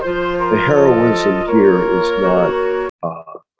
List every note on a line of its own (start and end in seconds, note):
0.00 1.45 F3
0.00 2.20 F4
0.00 0.72 C5
0.00 0.38 C5
0.38 0.74 A#4
0.74 1.46 A4
0.74 1.47 D#5
1.45 2.89 A#3
1.45 2.89 A#4
1.45 2.89 C#5
2.20 2.89 F#4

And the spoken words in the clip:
The heroism here is not uh,